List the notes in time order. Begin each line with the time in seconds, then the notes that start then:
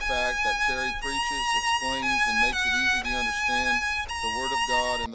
0.00 G#5
1.01 A#5
2.02 G#5
2.52 F#5
3.04 G#5
4.08 A#5